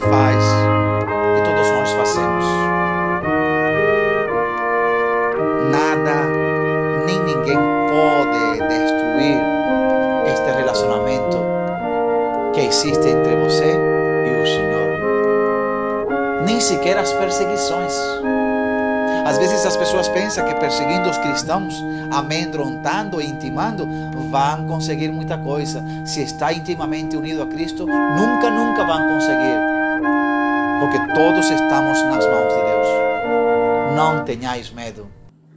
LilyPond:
<<
  \new Staff \with { instrumentName = "trumpet" } { \time 4/4 \tempo 4 = 56 gis'4 c''4 d''4 dis''4 | d''4 dis''2 f''4 | g''2 f''2 | dis''2. f''4~ |
f''4 gis''2 f''4 | g''1~ | g''2 gis''4 g''4 | gis''4 g''4 f''2 | }
  \new Staff \with { instrumentName = "horn" } { \time 4/4 dis'4 gis'2 ais'4~ | ais'1~ | ais'4 c''2 ais'8 gis'8 | g'2 gis'2~ |
gis'2 c''4 ais'4~ | ais'1~ | ais'1~ | ais'2 c''4 ais'4 | }
  \new Staff \with { instrumentName = "trombone" } { \time 4/4 c'4 dis'4 f'4 fis'8 g'8 | f'4 g'2 f'4 | dis'2. d'4 | ais2 c'4 cis'4~ |
cis'4 dis'2 d'4 | dis'1~ | dis'2 f'4 dis'4 | f'4 dis'2 d'4 | }
  \new Staff \with { instrumentName = "tuba" } { \time 4/4 gis,4 gis4 f4 dis8 gis8 | ais4 dis2 d'4 | dis'8 d'8 c'8 ais8 gis8 f8 ais4 | dis2 gis4 cis'4~ |
cis'4 c'4 gis4 ais4 | dis1~ | dis4 dis'4 d'4 dis'4 | d'4 dis'4 a4 ais4 | }
>>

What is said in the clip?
faz, que todos nós fazemos. Nada nem ninguém pode destruir este relacionamento que existe entre você e o Senhor. Nem sequer as perseguições. Às vezes as pessoas pensam que perseguindo os cristãos, amedrontando e intimando, vão conseguir muita coisa. Se está intimamente unido a Cristo, nunca, nunca vão conseguir. Porque todos estamos nas mãos de Deus. Não tenhais medo.